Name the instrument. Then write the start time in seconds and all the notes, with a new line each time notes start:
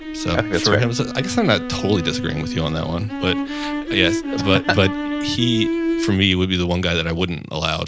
viola
0.00 D#4
0.77 B3
3.08 C#4
3.47 D4
3.86 E4
4.23 C#4
4.63 D4
5.38 E4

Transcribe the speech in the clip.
So I for him, I guess I'm not totally disagreeing with you on that one, but yes, but but he for me would be the one guy that I wouldn't allow